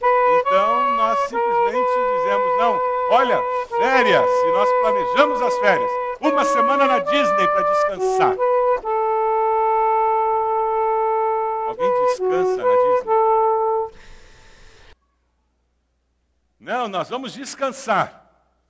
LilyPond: \new Staff \with { instrumentName = "saxophone" } { \time 4/4 \tempo 4 = 138 b'4 cis''2 ais'4 | b'1~ | b'8 ais'8 b'2.~ | b'2~ b'16 cis''4.~ cis''16~ |
cis''16 d''2 fis'4 b'8.~ | b'16 a'2.~ a'8.~ | a'2. b'4 | fis'4 b'4 a'2 | }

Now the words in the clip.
Então, nós simplesmente dizemos: não, olha, férias, e nós planejamos as férias. Uma semana na Disney para descansar. Alguém descansa na Disney? Não, nós vamos descansar.